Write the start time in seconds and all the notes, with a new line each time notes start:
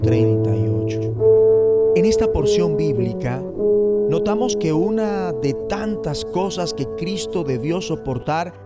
0.00 A2
1.18 A3
2.37 G#3
2.95 F#3
3.57 G#3
4.71 A3